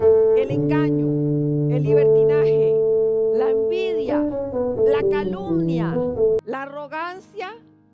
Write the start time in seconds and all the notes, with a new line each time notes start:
0.00 A3
0.50 D3
1.84 A3
4.08 D4
4.30 C#4
4.52 B3
4.76 A3
5.01 G3
5.23 F#3
5.46 E3
5.92 B3
6.16 A3